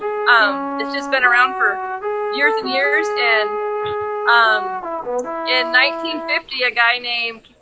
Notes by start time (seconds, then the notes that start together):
0.00 G#4
0.39 C#4
1.23 F#4
2.01 G#4
2.42 A4
2.63 F#4
2.82 G#4
4.44 F#4
4.83 E4
5.04 B3
5.23 E4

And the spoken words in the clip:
um, it's just been around for years and years and um, in 1950 a guy named